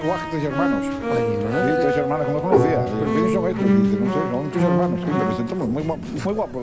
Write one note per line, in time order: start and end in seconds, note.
0.00 0.49 D#4
0.49 1.00 C#4
1.01 1.50 A#3
1.50 2.52 B3
2.54 3.04 B2
3.04 3.55 A3
3.56 4.06 G3
4.06 4.57 F#3
4.58 5.08 F3
5.10 5.61 F#3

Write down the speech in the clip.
guajes, tres hermanos. Ay, madre. Sí, tres hermanos que no los conocía. Digo, ¿quiénes son estos? Y dice, no sé, son tus hermanos. Coño, pues entonces muy guapos, muy guapos